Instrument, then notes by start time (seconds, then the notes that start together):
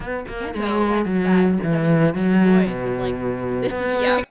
cello
0.00 B3
0.28 A#3
0.54 G#3
1.05 F#3
1.63 E3
2.14 F#3
2.66 B2
3.70 B3